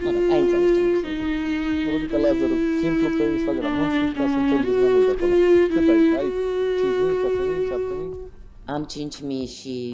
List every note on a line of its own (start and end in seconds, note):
0.00 1.03 F4
1.03 2.07 D#4
2.10 3.61 E4
3.61 4.13 D4
4.16 4.63 C#4
4.63 5.15 F#4
5.19 5.70 F4
5.70 6.18 E4
6.18 8.25 F#4